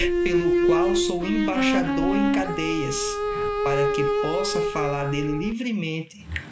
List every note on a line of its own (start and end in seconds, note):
0.00 1.20 F4
1.22 1.53 D#4
1.53 1.83 C4
1.84 2.44 C#4
2.44 5.50 G#4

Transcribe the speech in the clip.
Pelo qual sou embaixador em cadeias, para que possa falar dele livremente,